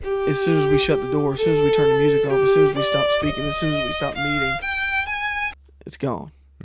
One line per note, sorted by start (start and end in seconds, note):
0.04 1.37 G4
1.37 2.30 A4
2.30 2.75 G4
2.75 3.22 D5
3.22 4.14 D#5
4.14 4.60 F5
4.61 5.06 G5
5.06 5.52 G#5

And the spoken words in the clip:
as soon as we shut the door, as soon as we turn the music off, as soon as we stop speaking, as soon as we stop meeting, it's gone.